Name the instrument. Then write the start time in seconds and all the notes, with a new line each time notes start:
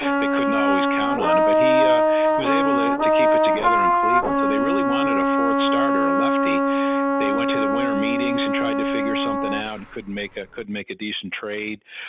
trombone
0.00 C#4
1.23 D#4
2.43 C#4
2.99 D#4
3.63 F4
4.25 C#4